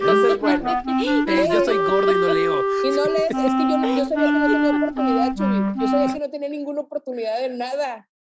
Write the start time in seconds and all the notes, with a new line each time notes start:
0.00 G4
0.40 D4
0.61 B3
0.84 C4
1.04 D4
1.25 E4
1.46 F4
1.66 G4
3.29 C4
4.12 D4
4.93 C4
5.34 G3
5.75 C4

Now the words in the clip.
Entonces, bueno. eh, yo soy gordo y no leo. Y no lees, es que yo no, yo sabía que no tenía oportunidad, Chubi. Yo sabía que no tenía ninguna oportunidad de nada.